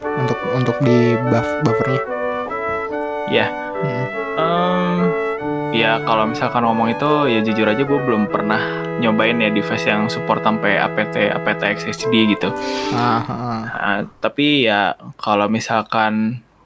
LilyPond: <<
  \new Staff \with { instrumentName = "trumpet" } { \time 4/4 \tempo 4 = 145 d''2 e''4 fis''4 | e''4 d''4 e''4 fis''4~ | fis''4 e''2 d''4 | e''4 fis''2. |
gis''2 fis''4 dis''4 | e''1~ | e''1~ | e''4 c''4 b'4 a'4 | }
  \new Staff \with { instrumentName = "horn" } { \time 4/4 a'4 b'8 d''4 cis''8 d''4 | cis''4 b'4 a'2 | b'2 a'2~ | a'1 |
b'4 cis''2 b'4~ | b'1~ | b'1~ | b'4 a'4 g'2 | }
  \new Staff \with { instrumentName = "trombone" } { \time 4/4 fis'2 a'2~ | a'8 g'8 fis'4 e'4 d'4~ | d'2 cis'4 d'4 | cis'4 d'4. e'8 fis'8 e'8 |
d'4 e'4 a'4 gis'16 fis'8. | gis'1~ | gis'1~ | gis'4 e'4 d'2 | }
  \new Staff \with { instrumentName = "tuba" } { \time 4/4 d'8 cis'8 b4 a4 d'4 | a4 b4 cis'4 d'4 | b4 g4 a8 g8 fis4 | a4 d2 d'8 cis'8 |
b4 a4. fis8 b4 | e1~ | e1~ | e4 a4 b8 c'8 d'4 | }
>>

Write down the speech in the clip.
untuk untuk di buff buffernya. Ya. Yeah. Hmm. Um, Ya kalau misalkan ngomong itu ya jujur aja gue belum pernah nyobain ya device yang support sampai APT aptX HD gitu. Ah, ah. Nah, tapi ya kalau misalkan